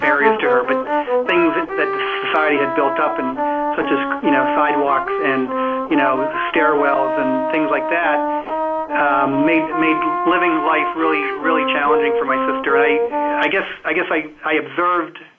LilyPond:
\new Staff \with { instrumentName = "trombone" } { \time 4/4 \tempo 4 = 142 d'8 a8 b8 c'8 d'8 b8 e'4 | g'2 e'2 | d'4 cis'4 d'4. f'8 | g'4 c'4 d'8 dis'8 f'8 d'8 |
dis'2. d'4 | dis'4 d'4 dis'4 f'4~ | f'2 g'4 c'4 | ais4 c'4 ais4 d'4 | }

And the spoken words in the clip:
barriers to her. But things that the society had built up, and such as you know sidewalks and you know stairwells and things like that, um, made made living life really really challenging for my sister. And I I guess I guess I I observed